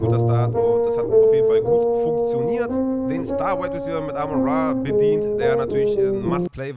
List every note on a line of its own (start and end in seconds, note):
0.00 0.53 A#2
0.54 1.08 A#3
1.10 1.64 A3
1.64 2.68 A#3
2.68 3.22 C4
3.28 4.32 C#4
4.32 4.86 C4
4.87 5.40 G#3
5.40 5.67 A#3
5.69 5.94 G#3
5.94 6.21 G3
6.24 6.47 F3